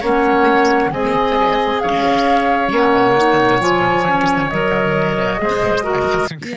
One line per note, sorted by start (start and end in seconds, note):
0.00 0.91 A#3
0.00 0.92 C#4
0.00 0.90 C#5
0.00 0.91 F#5
0.91 1.81 C4
0.91 2.69 G#4
0.91 1.82 D#5
0.91 1.79 G#5
1.79 2.72 C#4
1.79 5.40 C#5
1.79 2.69 F5
2.69 3.59 A#3
2.69 3.14 C#4
2.69 3.61 F#5
3.15 3.60 D#4
3.59 4.49 F3
3.59 4.04 F4
3.59 4.49 G#5
4.05 4.50 C#4
4.49 5.40 F#3
4.49 5.37 A#4
4.49 6.28 D#5
5.37 6.28 G#3
5.37 5.82 G#4
5.37 5.84 C5
5.82 6.27 F#4
5.82 6.28 A#4